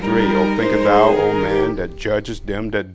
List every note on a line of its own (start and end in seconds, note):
0.00 0.57 G3
0.00 1.75 D#4
0.00 0.59 A#4
0.00 0.88 A#4
0.57 1.15 G#3
0.57 1.14 C5
0.88 1.46 G#4
1.14 1.75 D#3
1.14 1.72 A#4
1.49 1.78 G4